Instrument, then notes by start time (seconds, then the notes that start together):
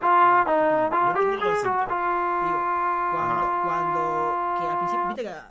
trombone
0.01 F4
0.46 D#4
0.91 F4
1.15 G4
1.40 G#4
1.64 F#4
1.89 F4